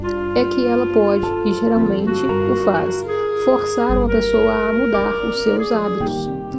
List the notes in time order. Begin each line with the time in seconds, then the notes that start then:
0.02 F4
2.03 F#4
3.05 G#4
4.06 A#4
5.58 G#4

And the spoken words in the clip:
é que ela pode, e geralmente o faz, forçar uma pessoa a mudar os seus hábitos